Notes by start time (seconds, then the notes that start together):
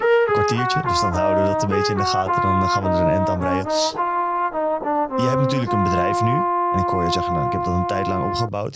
0.00 A#4
0.27 G#4
0.56 F#4
0.85 F4
1.12 D#4
1.71 G#4
1.97 F#4
2.27 F4
2.82 D#4
3.39 C#4
3.64 D#4
3.97 F4
4.52 D#4
4.83 D4
5.09 C4
5.66 F4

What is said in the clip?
een kwartiertje, dus dan houden we dat een beetje in de gaten. Dan eh, gaan we er een end aan breien. Je hebt natuurlijk een bedrijf nu. En ik hoor je zeggen, nou, ik heb dat een tijd lang opgebouwd.